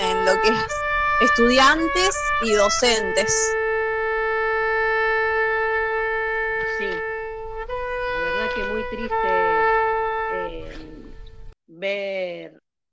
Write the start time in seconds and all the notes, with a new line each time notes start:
0.00 A4
0.68 D5
1.77 C#5
2.12 D5
2.46 E5
2.83 A4
7.68 B4
9.09 A4